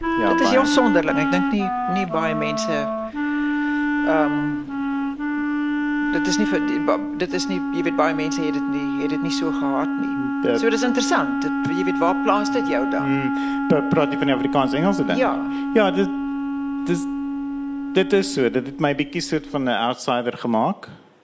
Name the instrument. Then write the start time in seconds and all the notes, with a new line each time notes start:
clarinet
0.01 E4
0.52 D4
1.03 C#4
1.56 B3
2.07 A3
3.13 D4
4.65 C#4
5.16 D4
7.24 C#4